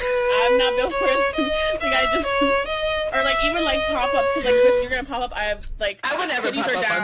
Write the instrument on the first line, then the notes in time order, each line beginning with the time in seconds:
violin
0.00 B4
0.90 C#5
1.33 D#5
1.80 E5
2.23 C#5
2.65 D#5
3.13 E5
3.55 D#5
4.00 C#5
4.43 B4